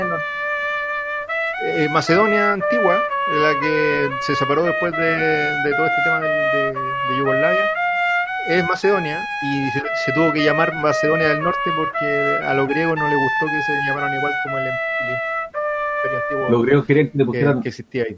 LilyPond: \new Staff \with { instrumentName = "trumpet" } { \time 4/4 \tempo 4 = 116 d''2~ d''8 e''8 fis''4 | e''4 d''4 cis''4 b'4 | cis''4 dis''8 e''8 fis''4 f''4 | dis''4 cis''4 dis''4 f''4 |
fis''4 gis''2 e''4 | dis''8. fis''16 dis''4 cis''4 e''4 | fis''8 gis''8 a''4 gis''4 fis''4 | e''2 d''2 | }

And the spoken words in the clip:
del Norte? Eh, Macedonia antigua, la que se separó después de, de todo este tema del- de, de Yugoslavia, es Macedonia y se, se tuvo que llamar Macedonia del Norte porque a los griegos no les gustó que se llamaran igual como el, el imperio antiguo Los griegos querían que le que, pusieran, que existía ahí.